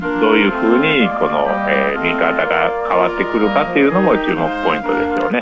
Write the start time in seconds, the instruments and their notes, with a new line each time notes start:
0.00 bassoon A#3, clarinet D4, oboe F4, flute A#4
0.46 bassoon A3, clarinet C4, flute C5
0.97 bassoon G#3, clarinet A#3, flute D5
1.44 bassoon G3, oboe G4, flute D#5
1.92 bassoon A3, clarinet C4, oboe F4
2.40 clarinet A#3, bassoon A#3, flute D5
2.90 clarinet F4, oboe A#4
3.17 bassoon G#3
3.37 bassoon G3, clarinet A#3, flute D#5
3.64 bassoon F3
3.88 bassoon D#3, clarinet D#4, oboe G#4
4.11 oboe G4
4.35 bassoon G#3, oboe C5, flute F5
4.81 bassoon A#3, clarinet D4, oboe A#4
5.08 oboe F4